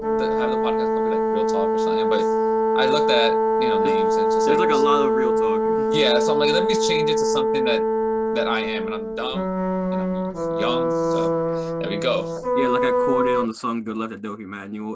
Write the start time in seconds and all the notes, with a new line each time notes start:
0.00 A3
9.33 F#3
10.34 E3
12.41 B3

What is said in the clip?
the, have the podcast called like real talk or something? But I looked at you know names and it's just There's like a lot of real talk. Yeah, so I'm like, let me change it to something that that I am, and I'm dumb and I'm young. So there we go. Yeah, like I quoted on the song "Good Luck" at Dope Manual.